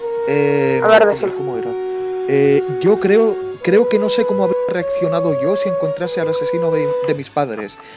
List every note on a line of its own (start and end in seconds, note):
0.00 1.18 A#4
1.18 3.58 F#4
3.61 4.78 B4
4.78 5.98 C#5
6.01 7.19 B4